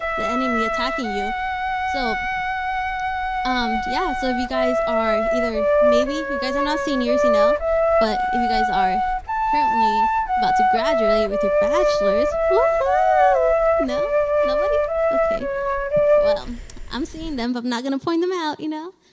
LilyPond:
\new Staff \with { instrumentName = "flute" } { \time 4/4 \tempo 4 = 117 e''2 fis''2~ | fis''1~ | fis''8. e''2 d''4 cis''16~ | cis''4.~ cis''16 d''4 e''4 fis''16~ |
fis''2 a''2 | fis''4 e''4 d''2 | e''4 fis''4 e''4 d''4~ | d''4 e''4 cis''4 d''4 | }